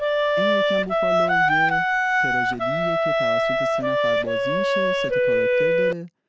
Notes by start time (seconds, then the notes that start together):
0.00 D5
0.89 E5
1.28 F#5
1.49 G5
1.69 F#5
2.59 E5
3.81 D5
4.25 C#5
5.10 B4